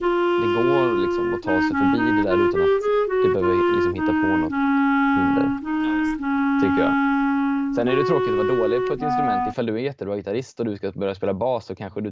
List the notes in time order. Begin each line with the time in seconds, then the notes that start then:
0.01 F4
1.44 D#4
1.70 C#4
1.96 D#4
2.27 F4
2.52 G4
2.80 G#4
3.07 F#4
3.39 F4
3.94 D#4
4.47 C#4
5.61 D#4
6.19 C#4
7.84 F#4
8.96 B3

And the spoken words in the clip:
det går liksom att ta sig förbi det där utan att det behöver liksom hitta på något hinder. Ja, tycker jag. Sen är det tråkigt att vara dålig på ett instrument. Ifall du är en jättebra gitarrist och du ska börja spela bas så kanske du